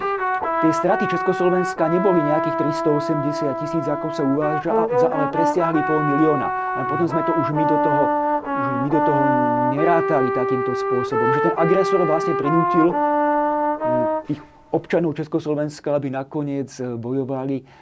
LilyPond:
\new Staff \with { instrumentName = "trombone" } { \time 4/4 \tempo 4 = 135 g'8 fis'8 e'4 fis'2 | e'1~ | e'2 fis'8 a8 b8 cis'8 | d'8 e'8 fis'2. |
e'4 d'2 cis'4 | d'2 g'2~ | g'4 a'4 g'2 | f'4 d'2 dis'4 | }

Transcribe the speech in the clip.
Tie straty Československa neboli nejakých 380 tisíc, ako sa uvádza, ale presiahli pol milióna. Ale potom sme to už my do toho, už my do toho nerátali takýmto spôsobom. Že ten agresor vlastne prinútil hm, tých občanov Československa, aby nakoniec bojovali,